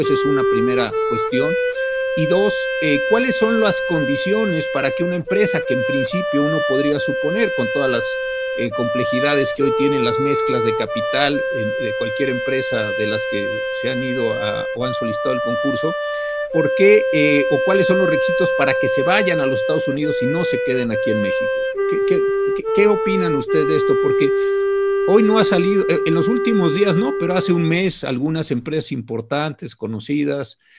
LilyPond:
\new Staff \with { instrumentName = "clarinet" } { \time 4/4 \tempo 4 = 69 g'4 a'8 b'8 c''2~ | c''2 b'8 c''8 d''4 | c''2 d''4 a'4~ | a'8 d''8 c''2.~ |
c''4 d''2 c''4~ | c''2. b'4 | c''4 g'4 a'4 g'4~ | g'1 | }